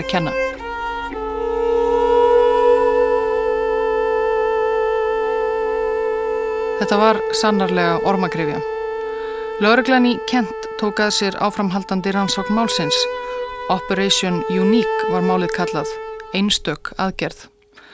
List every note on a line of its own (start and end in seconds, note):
0.00 0.54 C5
0.58 1.12 A#4
1.12 12.11 A4
12.12 14.25 B4
14.25 16.39 A4